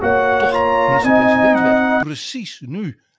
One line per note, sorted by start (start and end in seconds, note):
0.00 1.03 A#3
0.00 0.51 F#4
0.00 1.03 C#5
0.00 0.53 F#5
0.51 1.02 F4
0.51 1.04 A#5
1.02 2.03 C4
1.02 2.03 D#4
1.02 2.03 D#5
1.02 1.54 G#5
1.54 2.03 F#5